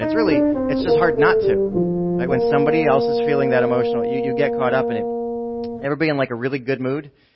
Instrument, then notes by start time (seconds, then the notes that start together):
tuba
0.00 D#4
0.30 D4
0.54 C4
0.87 A#3
1.15 A3
1.42 G3
1.74 F3
2.27 A#3